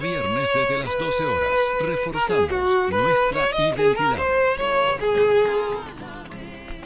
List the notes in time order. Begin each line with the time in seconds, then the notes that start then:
0.00 C#5
0.85 B4
2.13 A#4
2.28 G#4
2.50 F#4
2.91 B4
3.33 C#5
3.52 D#5
3.77 G#4
3.95 A#4
4.17 C5
4.57 C#5
4.99 G#4